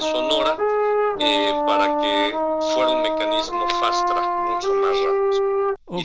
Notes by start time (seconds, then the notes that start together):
0.00 D#4
0.58 G#4
1.16 D4
2.31 D#4
3.47 F4
4.63 G4